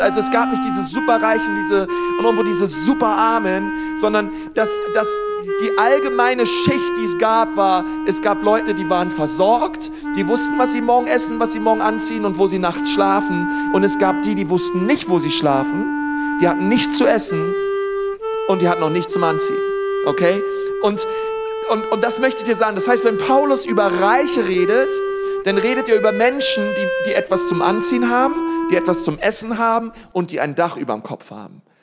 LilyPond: \new Staff \with { instrumentName = "clarinet" } { \time 4/4 \tempo 4 = 66 c'4 dis'4 f'4 dis'4~ | dis'4 gis'4 g'4 f'4 | dis'2. d'4 | dis'2 d'2 |
f'8 e'8 d'2 g'4 | a'4 g'2 a'4~ | a'4 g'4 f'4 g'4 | a'8 b'8 c''4 f'4 e'4 | }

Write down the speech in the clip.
Also es gab nicht diese superreichen diese, und irgendwo diese superarmen, sondern das, das, die allgemeine Schicht, die es gab, war, es gab Leute, die waren versorgt, die wussten, was sie morgen essen, was sie morgen anziehen und wo sie nachts schlafen. Und es gab die, die wussten nicht, wo sie schlafen, die hatten nichts zu essen und die hatten auch nichts zum Anziehen. Okay? Und und, und das möchte ich dir sagen. Das heißt, wenn Paulus über Reiche redet, dann redet er über Menschen, die, die etwas zum Anziehen haben, die etwas zum Essen haben und die ein Dach über dem Kopf haben.